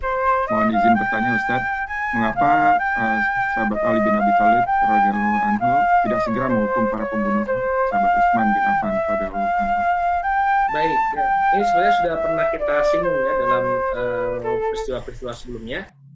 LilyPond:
\new Staff \with { instrumentName = "flute" } { \time 4/4 \tempo 4 = 129 c''4 dis''8 f''8 g''2 | gis''4 f''4 g''2 | dis''4 f''4 g''4 gis''4 | f''4 dis''8 cis''8 c''4 cis''4 |
c''4 f''4 g''4 e''4 | f''2 g''4 a''4 | g''4 f''4 e''4 d''4 | c''2 b'4 a'4 | }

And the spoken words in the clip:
Mohon izin bertanya Ustaz. Mengapa uh, sahabat Ali bin Abi Thalib radhiyallahu anhu tidak segera menghukum para pembunuh sahabat Utsman bin Affan radhiyallahu anhu? Baik, ya. Ini sebenarnya sudah pernah kita singgung ya dalam eh, peristiwa-peristiwa uh, sebelumnya